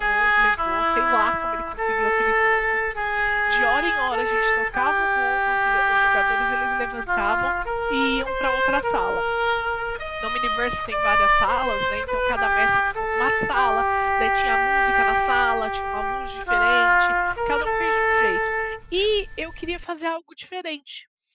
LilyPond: \new Staff \with { instrumentName = "oboe" } { \time 4/4 \tempo 4 = 102 gis'4 e'2 a'4~ | a'4 gis'2 a'4 | g'1 | f'4 ais'4 c''4 ais'4~ |
ais'4 dis''4. d''4 c''8~ | c''8 b'8 g'4 a'4 g'4~ | g'1 | f'4. ais'8 a'2 | }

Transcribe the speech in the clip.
Rose levou, sei lá como ele conseguiu aquele gongo. De hora em hora a gente tocava o gongo, os os jogadores eles levantavam e iam pra outra sala. No Miniverse tem várias salas, né, então cada mestre ficou com uma sala, daí tinha música na sala, tinha uma luz diferente, cada um fez de um jeito. E eu queria fazer algo diferente.